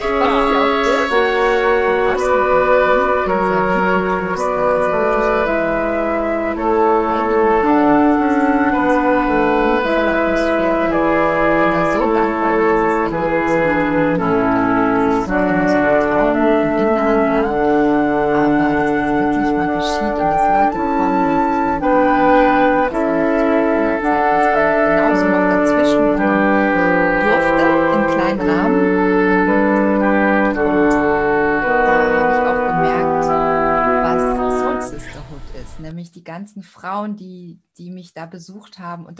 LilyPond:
<<
  \new Staff \with { instrumentName = "flute" } { \time 4/4 \tempo 4 = 55 e''4 fis''4 d''4 cis''4 | d''4 e''4 cis''4 fis''4~ | fis''4 e''4 d''4 cis''4 | b'4 a'4 d''4 e''4 |
fis''2~ fis''8 g''8 a''4 | g''4 e''4 fis''8 e''8 d''4 | b'4 c''4 a'4 b'4 | a'4 b'4 g'4 fis'4 | }
  \new Staff \with { instrumentName = "oboe" } { \time 4/4 cis''2 b'4 ais'4 | b'2 a'2 | b'2 gis'4 a'4 | gis'4 e'4 fis'4 a'4~ |
a'1 | b'4 a'2. | g'2 a'4. g'8 | fis'2~ fis'8 e'4 dis'8 | }
  \new Staff \with { instrumentName = "clarinet" } { \time 4/4 gis'4 fis'2.~ | fis'4 e'2 d'4~ | d'4 e'2.~ | e'8 d'8 cis'4 d'4. cis'8 |
d'2. e'4 | d'4 e'4 d'2~ | d'4 e'4 d'2~ | d'4 b2. | }
  \new Staff \with { instrumentName = "bassoon" } { \time 4/4 cis'4 ais4 b4 fis4 | b8 a8 gis4 a4 d'8 cis'8 | b8 a8 gis4 e4 a4 | e4 a,4 fis8 d8 a4 |
d2 d'4 cis'4 | b4 cis'4 d'4 fis8 d8 | g8 f8 e4 fis4 g4 | d4 dis4 e4 b,4 | }
>>